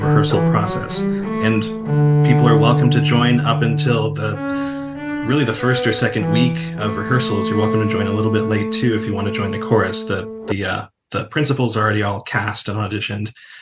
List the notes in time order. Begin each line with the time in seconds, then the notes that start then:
0.00 D3
0.33 E3
0.62 F#3
0.93 G3
1.25 A3
1.86 D3
4.33 C#4
4.95 D4
5.57 B3
6.19 E3
6.78 A3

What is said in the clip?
rehearsal process. And people are welcome to join up until the really the first or second week of rehearsals. You're welcome to join a little bit late too if you want to join the chorus. The the uh, the principals are already all cast and auditioned.